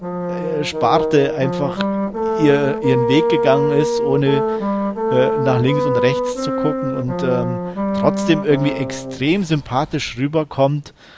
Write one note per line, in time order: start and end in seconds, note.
0.00 0.71 F3
0.71 1.39 D#3
1.39 1.75 F3
1.75 2.10 G3
2.13 2.81 A3
2.81 4.22 A#3
4.24 4.59 A3
4.59 4.94 G3
4.94 5.64 A3
5.64 6.34 B3
6.34 7.04 C4
7.07 7.74 F3
7.74 8.44 G3
8.46 9.17 C3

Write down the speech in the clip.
äh, Sparte einfach ihr, ihren Weg gegangen ist, ohne äh, nach links und rechts zu gucken und ähm, trotzdem irgendwie extrem sympathisch rüberkommt.